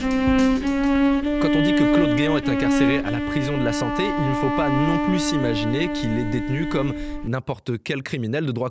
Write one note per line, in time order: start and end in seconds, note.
0.00 0.61 C4
0.62 1.23 C#4
1.23 2.43 D4
2.43 3.03 C#4
3.04 7.28 D4